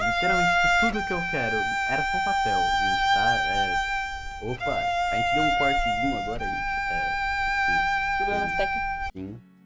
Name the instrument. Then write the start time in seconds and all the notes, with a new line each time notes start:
violin
0.00 F5
0.93 G5
4.60 F5
6.38 G5